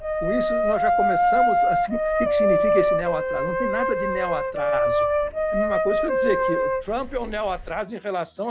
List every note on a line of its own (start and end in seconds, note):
0.00 0.74 D#5
0.74 1.87 F5
1.89 2.26 D#5
2.26 3.02 D5
3.03 4.53 C5
4.53 5.29 D5
5.32 6.08 D#5
6.08 6.84 C5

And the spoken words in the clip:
com isso, nós já começamos assim. O que, que significa esse neo-atraso? Não tem nada de neo-atraso. É a mesma coisa que eu dizer que o Trump é um neo-atraso em relação